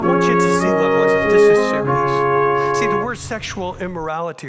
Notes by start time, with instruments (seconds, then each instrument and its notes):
0.00 tuba F3, trombone C#4, horn G#4, trumpet C#5
0.59 tuba F#3, horn A#4, trumpet D#5
1.24 tuba G#3, horn G#4
1.55 trombone C4
1.83 tuba C#3, trombone F4, trumpet C#5